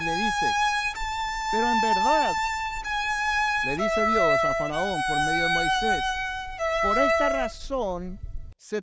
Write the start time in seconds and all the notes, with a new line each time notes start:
0.00 G#5
0.95 A5
2.84 G#5
3.78 E5
4.71 F#5
6.58 E5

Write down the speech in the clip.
le dice, pero en verdad, le dice Dios a Faraón por medio de Moisés, por esta razón se